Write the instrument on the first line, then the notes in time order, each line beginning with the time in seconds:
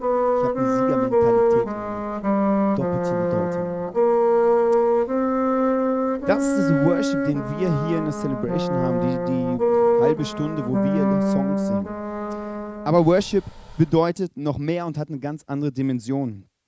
bassoon
0.00 B3
0.54 C4
1.10 A#3
1.64 G#3
2.22 G3
2.78 F3
3.93 A#3
5.06 C4
6.20 C#4
7.33 G#3
8.46 F3
9.58 A#3
10.15 G#3
10.71 G3
11.83 G#3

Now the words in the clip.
Ich habe eine Siegermentalität in mir. Doppelte Bedeutung. Das ist das Worship, den wir hier in der Celebration haben, die, die halbe Stunde, wo wir Songs singen. Aber Worship bedeutet noch mehr und hat eine ganz andere Dimension.